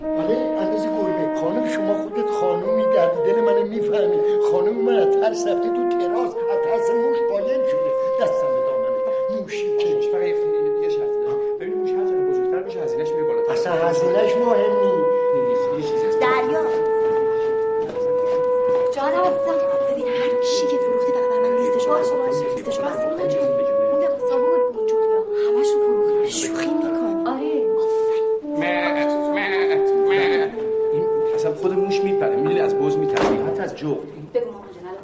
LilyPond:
\new Staff \with { instrumentName = "horn" } { \time 4/4 \tempo 4 = 57 dis'2 gis'8 c''8 ais'8 gis'8~ | gis'8 g'8 f'4 ais'4 c''4~ | c''4 gis'2 fis'4 | ais'4 b'2 a'4~ |
a'4 b'4 cis''4 b'4~ | b'4. cis''16 dis''16 cis''4 b'8 a'8 | gis'4 e'4 a'4 d'4 | g'4 a'4 g'2 | }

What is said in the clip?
آره اندازه گربه. خانم شما خودت خانومی در دل من می‌فهمی. خانم من از ترس رفته تو تراس از ترس موش قایم شده. دستم به دامنه. موشی که. موش فقط یه- یه شرطی داره ببینید موش هر چقدر بزرگتر بشه هزینهش میره بالاتر. اصلا هزینهش مهم نی یه- یه چیزی هست. دریا. جان عزیزم ببین هر چی که فروختی فقط بر من لیستشو باشه باشه لیستشو راستی بر- مینا جون اون لباسا بود بونجولیا همشو فروختیم شوخی می‌کنی. آره. این اصلا خود موش میپره می‌دونی از بز میتره حتی از جو بگو مامان جان الان